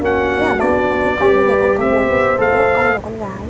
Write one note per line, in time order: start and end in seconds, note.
0.00 0.60 A#3
0.00 0.59 C#4
0.00 1.19 F#4
0.00 0.59 F#5
0.59 1.20 B3
0.59 1.19 D4
0.59 1.78 D5
1.19 1.79 G3
1.19 2.37 G4
1.19 1.79 B4
1.79 2.08 C4
1.79 2.97 C5
1.79 2.39 E5
2.08 2.38 B3
2.37 2.97 A3
2.37 2.96 A4
2.37 2.97 F5